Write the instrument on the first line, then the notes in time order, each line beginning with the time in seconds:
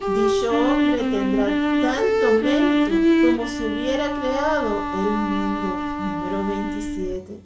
viola
0.00 G4
0.50 D4
0.98 C4
1.46 D4
1.97 A4
2.42 D4
2.89 E4
3.38 D4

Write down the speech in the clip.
Dicho hombre tendrá tanto mérito como si hubiera creado el mundo. Número 27.